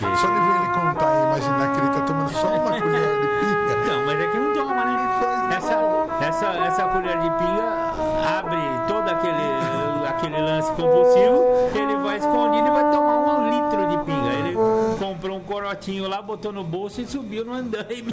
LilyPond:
\new Staff \with { instrumentName = "trombone" } { \time 4/4 \tempo 4 = 128 f'2 dis'4 cis'4~ | cis'4 dis'4 gis'2~ | gis'2 fis'2 | dis'4 e'4 fis'4 e'4~ |
e'4 dis'4 e'2~ | e'2 dis'4 b4~ | b4 cis'4 d'2~ | d'2 cis'4 a4 | }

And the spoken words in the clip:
Só de ver ele contar e imaginar que ele tá tomando só uma colher de pinga. Então, mas é que não toma, né? Me faz Essa, mal. essa, essa colher de pinga abre todo aquele, aquele lance compulsivo, ele vai escondido e vai tomar um litro de pinga. Ele comprou um corotinho lá, botou no bolso e subiu no andaime.